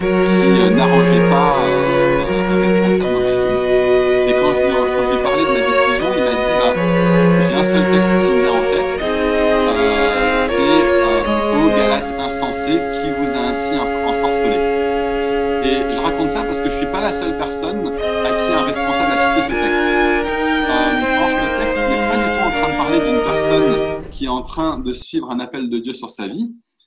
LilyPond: <<
  \new Staff \with { instrumentName = "violin" } { \time 4/4 \tempo 4 = 80 cis''1 | dis''2. cis''4 | dis''4 cis''2. | dis''4 f''4 cis''4 dis''4 |
f''1~ | f''1 | dis''4 f''4 gis''4 g''4~ | g''4 f''4. dis''4. | }
  \new Staff \with { instrumentName = "violin" } { \time 4/4 ais'4 gis'8 ais'8 b'4 ais'4 | b'2. cis''4 | b'2 ais'2 | gis'2 ais'8 cis''4 c''8 |
cis''1~ | cis''1 | dis''4 cis''4 ais'2 | c''2 ais'2 | }
  \new Staff \with { instrumentName = "viola" } { \time 4/4 fis'4 gis'4 fis'8 f'8 fis'4~ | fis'1~ | fis'4 gis'4 fis'2 | dis'4 cis'8 dis'8 f'4 gis'4~ |
gis'1~ | gis'1~ | gis'2 f'4 dis'4~ | dis'2 d'4 g'4 | }
  \new Staff \with { instrumentName = "cello" } { \time 4/4 fis4 f4 cis4 fis4 | b,2 b4 ais4 | b4 f4 fis4 ais4 | c'4 cis'8 c'8 ais4 gis4 |
cis'1~ | cis'1 | c'4 cis'4 d'4 dis'8 d'8 | c'8 ais8 gis4 ais4 dis4 | }
>>